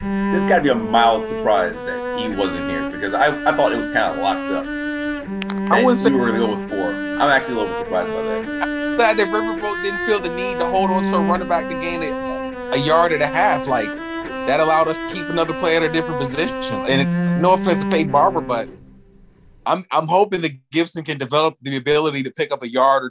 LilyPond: \new Staff \with { instrumentName = "cello" } { \time 4/4 \tempo 4 = 103 g4 a2 b4 | cis'4 d'2 cis'4 | d'4 g2~ g8 d'8~ | d'8 ais4 a4 d'4 e'8~ |
e'8 f'4 b4 g4 c'8~ | c'4. b4 c'4 d'8 | e'8 c'8 f'8 e'8 d'8 c'8 b4 | c'4 f4 g4 c4 | }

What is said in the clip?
There's got to be a mild surprise that he wasn't here because I, I thought it was kind of locked up. I wouldn't say we were going to go with four. I'm actually a little bit surprised by that. I'm glad that Riverboat didn't feel the need to hold on to a running back to gain a, a yard and a half. Like that allowed us to keep another player at a different position. And no offense to Peyton Barber, but I'm I'm hoping that Gibson can develop the ability to pick up a yard or